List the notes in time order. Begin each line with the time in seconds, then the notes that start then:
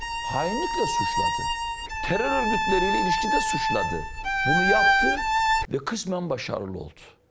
0.00 A#5
1.89 A5
4.24 G5
5.16 A5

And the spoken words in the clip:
hainlikle suçladı. Terör örgütleriyle ilişkide suçladı. Bunu yaptı ve kısmen başarılı oldu.